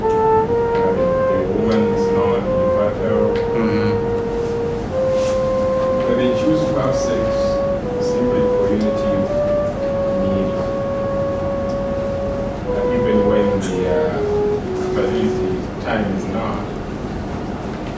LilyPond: \new Staff \with { instrumentName = "horn" } { \time 4/4 \tempo 4 = 123 a'4 ais'4 c''4 ais'4~ | ais'4 c''4 ais'2~ | ais'2 c''2~ | c''2 cis''2 |
b'2 cis''4 d''4 | cis''1~ | cis''2 b'2 | ais'4 gis'4 fis'2 | }